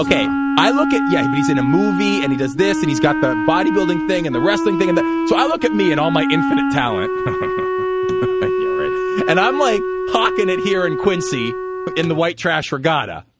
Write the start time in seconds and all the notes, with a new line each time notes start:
0.00 C#4
2.55 D#4
4.29 E4
5.57 D#4
5.99 C#4
6.86 F#4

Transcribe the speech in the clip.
Okay, now. I look at yeah, but he's in a movie and he does this and he's got the bodybuilding thing and the wrestling thing and that. So I look at me and all my infinite talent. yeah, right. And I'm like hawking it here in Quincy in the white trash regatta.